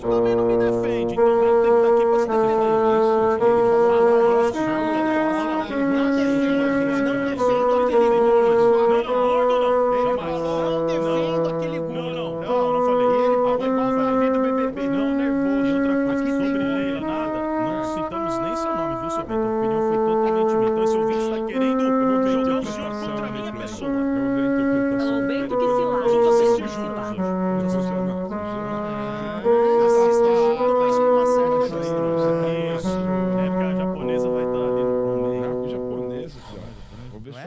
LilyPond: \new Staff \with { instrumentName = "bassoon" } { \time 4/4 \tempo 4 = 53 ais,4 ais4 a4 ais4 | dis'4 cis'4. b8 ais4 | b4 e2 b4 | c'4 cis'2 dis'4 |
e'4 a2 c'4 | gis4 cis'4. b8 ais8 gis8 | fis4 gis4 ais4 b4 | e4 fis4 b,2 | }